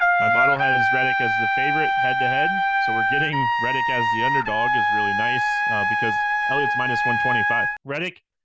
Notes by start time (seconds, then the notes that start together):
0.00 F5
0.58 G5
3.32 A#5
4.44 G#5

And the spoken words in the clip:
My model has Reddick as the favorite head to head. So we're getting Reddick as the underdog is really nice uh, because Elliott's minus 125. Reddick